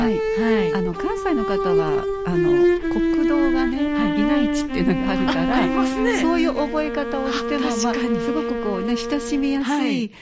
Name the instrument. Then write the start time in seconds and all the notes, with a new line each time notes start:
viola
0.00 A4
0.94 G4
2.32 F4
2.82 E4
3.75 D4
4.68 C4
6.55 A#3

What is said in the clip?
はい。はい。あの、関西の方は、あの、国道がね、はい。いない地っていうのがあるから、ね。そういう覚え方をしても、あ確かに。すごくこうね、親しみやすい、はい。